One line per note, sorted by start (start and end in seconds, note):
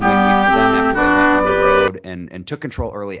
0.00 0.50 G3
0.00 0.46 B3
0.00 0.93 G4
0.00 0.96 G4
0.47 0.94 A3
0.47 0.94 C4
0.93 1.88 B3
0.93 1.42 D4
0.93 1.41 F#4
0.93 1.88 D5
1.43 1.88 G4
1.43 1.88 B4